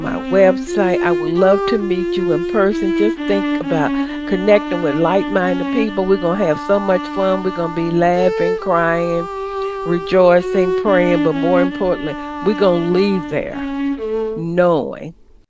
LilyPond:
\new Staff \with { instrumentName = "viola" } { \time 4/4 \tempo 4 = 133 c'4. f'4. g'4 | f'2 e'4 d'4 | cis'4 d'2. | cis'4 d'2.~ |
d'2 a'4 g'4~ | g'2. fis'4 | d'4 cis'4 d'2~ | d'2 cis'4 a4 | }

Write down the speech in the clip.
my website. I would love to meet you in person. Just think about connecting with like-minded people. We're gonna have so much fun. We're gonna be laughing, crying, rejoicing, praying, but more importantly, we're gonna leave there knowing